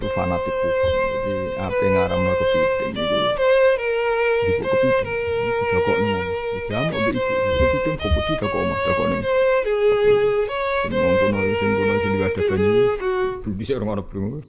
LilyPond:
\new Staff \with { instrumentName = "violin" } { \time 4/4 \tempo 4 = 143 c''1 | b'4 c''2 d''4 | c''4 ais'2 c''4 | ais'1 |
dis''8 cis''8 c''2 dis''4 | cis''2 c''4 gis'4~ | gis'4 cis''4 c''4 ais'4~ | ais'4. gis'16 fis'16 gis'4 fis'4 | }